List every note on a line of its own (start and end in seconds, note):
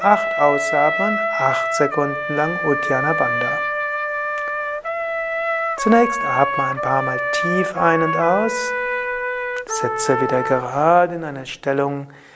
0.00 1.90 E5
1.90 4.81 D5
4.84 5.77 E5
5.77 6.73 C#5
6.76 7.72 D5
7.75 8.21 C#5
8.21 9.66 B4
9.68 10.65 A4